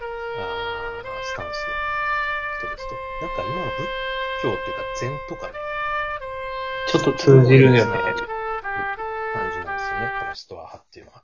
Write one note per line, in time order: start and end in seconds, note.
0.00 1.03 A#4
1.03 1.38 C5
1.39 2.76 D5
2.77 5.52 C5
5.52 6.20 D5
6.20 7.58 C5
7.61 8.27 A#4
8.27 8.61 A4
8.62 8.97 G4
8.97 9.66 A4
9.66 10.34 G4